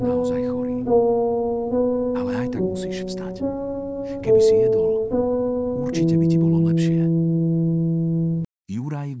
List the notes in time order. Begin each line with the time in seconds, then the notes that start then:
0.00 B3
0.86 A#3
1.71 B3
2.56 F#3
3.40 C#4
4.25 A3
5.10 B3
5.92 E3